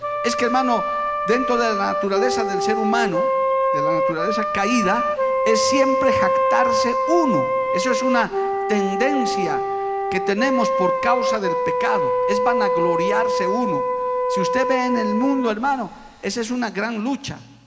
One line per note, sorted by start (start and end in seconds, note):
0.00 2.07 D5
2.08 3.11 G4
3.11 4.14 C5
4.15 5.15 D5
5.15 8.26 C5
8.28 10.34 G4
10.36 11.39 C5
11.41 15.55 B4